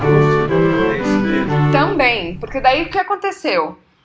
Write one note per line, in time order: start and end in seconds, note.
0.00 0.48 D3
0.00 0.48 A3
0.00 0.48 F#4
0.00 0.49 D5
0.48 0.73 E3
0.48 0.73 G3
0.48 0.96 E4
0.48 0.97 C5
0.74 1.00 F#3
0.74 0.98 A3
0.97 1.47 G3
0.97 1.25 B3
0.97 1.23 D4
0.97 1.46 B4
1.23 1.47 C4
1.23 1.47 E4
1.47 1.96 D3
1.47 1.96 D4
1.47 1.98 F#4
1.47 1.96 A4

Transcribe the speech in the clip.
no fundo. É isso mesmo? Também, porque daí o que aconteceu?